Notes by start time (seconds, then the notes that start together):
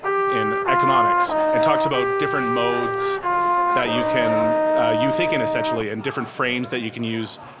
0.04 G4
0.66 F4
1.28 D#4
1.92 G4
3.23 F4
3.86 D#4